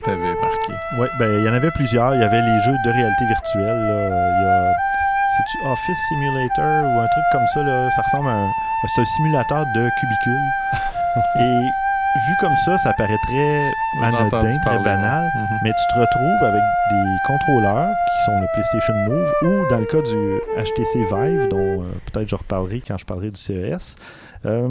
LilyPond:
\new Staff \with { instrumentName = "flute" } { \time 4/4 \tempo 4 = 88 a'4 e''2 f''4 | g''4 e''4 f''4 g''4 | a''4. g''8 f''4 g''4 | a''2 g''2 |
f''4 g''2 a''4~ | a''4 g''2 f''4~ | f''4 g''4 f''4 e''4 | d''8 c''8 ais'4 a'4 g'4 | }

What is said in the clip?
t'avait marqué. Ouais, ben, il y en avait plusieurs. Il y avait les jeux de réalité virtuelle. là. Il y a. C'est-tu Office Simulator ou un truc comme ça? Là? Ça ressemble à un. C'est un simulateur de cubicule. Et vu comme ça, ça paraît très anodin, très banal. ouais. Mhm. Mais tu te retrouves avec des contrôleurs qui sont le PlayStation Move ou dans le cas du HTC Vive, dont euh, peut-être je reparlerai quand je parlerai du CES.